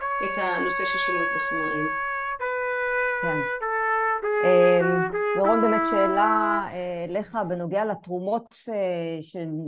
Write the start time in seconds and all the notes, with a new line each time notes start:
0.00 C#5
2.39 B4
3.61 A4
4.22 G#4
4.79 F#4
5.12 G#4
5.45 E4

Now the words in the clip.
את הנושא של שימוש בחומרים. כן. אמ, ורון, באמת שאלה אה, לך בנוגע לתרומות אה, של